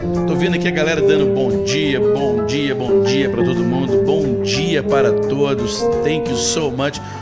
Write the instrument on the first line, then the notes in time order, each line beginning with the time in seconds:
tuba
0.01 F3
0.97 G3
1.94 G#3
2.86 G3
3.37 F3
3.86 G3
4.83 G#3
5.78 A#3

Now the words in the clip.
Tô vendo aqui a galera dando bom dia, bom dia, bom dia para todo mundo, bom dia para todos. Thank you so much